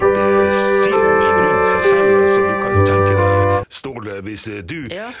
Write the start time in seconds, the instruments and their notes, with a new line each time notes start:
0.00 tuba G3, trombone G4, horn B4, trumpet D5
0.90 trombone A4, horn C5
1.34 tuba F#3
1.81 tuba G3, trombone G4
2.72 tuba G2, horn B4
3.16 trombone F4